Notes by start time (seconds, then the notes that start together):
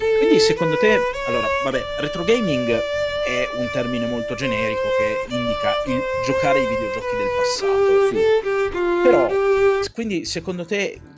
0.00 A4
0.56 B4
1.13 C#5
1.71 D5
4.41 C5
5.30 D5
5.86 C5
7.01 B4
7.60 G4
8.14 A4
8.43 G4
8.73 F4
9.29 G4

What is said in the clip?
quindi secondo te allora vabbè retro gaming è un termine molto generico che indica il giocare i videogiochi del passato. Sì. Però quindi secondo te